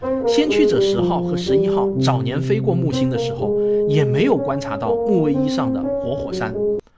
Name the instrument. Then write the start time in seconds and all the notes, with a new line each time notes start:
tuba
0.02 C4
0.23 A#3
0.48 G#3
0.73 G3
0.97 F3
1.46 G3
1.94 C3
2.92 C4
3.14 A#3
3.40 G#3
4.36 C#4
4.85 A#3
5.33 C4
5.83 C#4
6.30 F#3
6.53 G#3